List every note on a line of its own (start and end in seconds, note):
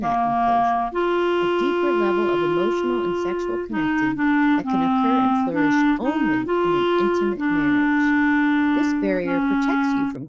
0.02 0.92 A#3
0.92 3.69 F4
3.69 4.15 D#4
4.15 4.61 D4
4.63 5.52 C4
5.52 5.98 D4
6.01 6.44 D#4
6.44 7.36 F4
7.36 9.21 D4
9.22 10.15 C#4